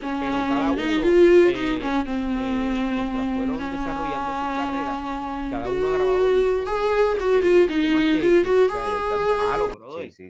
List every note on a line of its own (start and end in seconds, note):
0.02 0.77 C#4
0.77 1.03 D#4
1.03 1.54 F4
1.54 1.79 D#4
1.81 2.05 C#4
2.05 3.58 C4
3.58 5.63 C#4
5.64 6.66 F#4
6.66 7.17 G#4
7.19 7.42 F#4
7.42 7.68 F4
7.69 8.20 D#4
8.21 8.45 F4
8.45 8.69 F#4
8.69 9.71 G#4